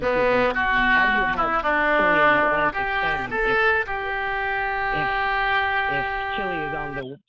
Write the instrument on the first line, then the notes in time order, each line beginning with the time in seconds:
oboe
0.01 B3
0.54 F#4
1.36 E4
1.62 D4
2.72 G4
3.30 A4
3.86 G4